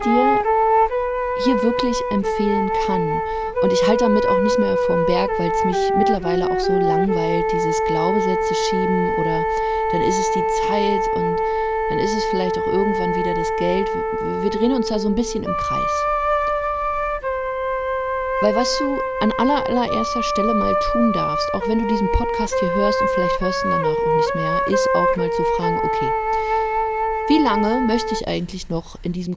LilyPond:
\new Staff \with { instrumentName = "flute" } { \time 4/4 \tempo 4 = 68 gis'8 a'8 b'4. a'4. | b'2 a'8 g'8 fis'8 g'8 | a'1~ | a'1~ |
a'4. d''2 c''8~ | c''2~ c''8 d''4.~ | d''8 ais'4 c''4 cis''8 ais'8 cis''8 | c''8 ais'8 a'2. | }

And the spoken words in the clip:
dir hier wirklich empfehlen kann. Und ich halte damit auch nicht mehr vorm Berg, weil es mich mittlerweile auch so langweilt, dieses Glaubesätze schieben oder dann ist es die Zeit und dann ist es vielleicht auch irgendwann wieder das Geld. Wir, wir drehen uns da so ein bisschen im Kreis. Weil was du an aller, allererster Stelle mal tun darfst, auch wenn du diesen Podcast hier hörst und vielleicht hörst du ihn danach auch nicht mehr, ist auch mal zu fragen, okay, wie lange möchte ich eigentlich noch in diesem